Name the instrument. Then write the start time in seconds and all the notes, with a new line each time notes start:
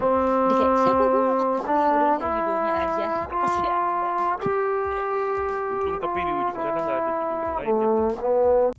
trombone
0.00 C4
1.66 D4
2.20 E4
3.29 F4
4.39 G4
6.00 F4
6.54 E4
7.62 A3
8.20 B3